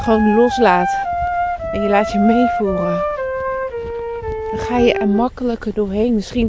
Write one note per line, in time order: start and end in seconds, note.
0.00 0.51 G#5
0.51 1.04 G5
1.04 1.57 F5
1.58 2.09 E5
2.09 2.62 F5
2.63 3.16 D5
3.16 3.69 C5
3.70 4.22 A#4
4.22 4.74 A4
4.74 5.28 G4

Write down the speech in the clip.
gewoon loslaat en je laat je meevoeren, dan ga je er makkelijker doorheen. Misschien